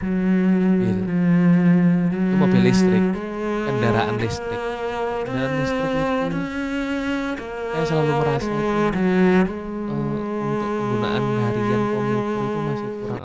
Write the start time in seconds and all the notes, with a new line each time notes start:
0.01 F#3
1.06 F3
2.11 F#3
3.13 G#3
4.22 A#3
5.26 C4
6.32 C#4
7.37 A#3
8.40 G#3
8.94 F#3
9.45 G#3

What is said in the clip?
Mobil itu mobil listrik, kendaraan listrik. Ya, kalau kendaraan listrik itu saya selalu merasa itu uh, untuk penggunaan harian komuter itu masih kurang